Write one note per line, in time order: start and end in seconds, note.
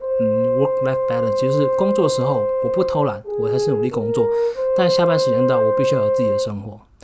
0.00 3.25 C5
3.25 3.90 G#4
3.91 4.55 A#4
4.55 6.50 C5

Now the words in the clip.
嗯 work life balance，就是工作时候我不偷懒，我还是努力工作，但下班时间到，我必须要有自己的生活。